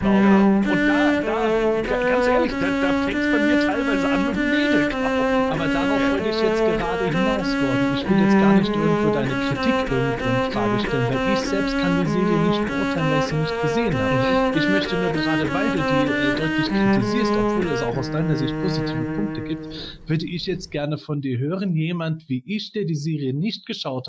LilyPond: \new Staff \with { instrumentName = "cello" } { \time 4/4 \tempo 4 = 97 g4 d'4 a4 b4 | cis'4 d'4 cis'4 d'4 | c'4 cis'4 a4 ais8 c'8 | cis'4 g4 gis4 cis'8 c'8 |
ais8 c'8 gis8 ais8 c'8 cis'4 gis8~ | gis8 cis'8 c'8 ais4 c'4 d'8 | ais8 dis'8 cis'8 c'8 d'8 dis'8 g8 gis8~ | gis8 ais8 dis2. | }